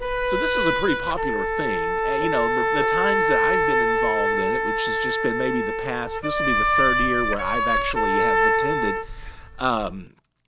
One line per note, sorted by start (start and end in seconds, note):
0.00 1.13 B4
1.16 6.22 A4
6.22 7.36 D5
7.38 7.94 C#5
7.94 9.07 A4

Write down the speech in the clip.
So this is a pretty popular thing. Uh, you know, the, the times that I've been involved in it, which has just been maybe the past. This will be the third year where I've actually have attended. Um,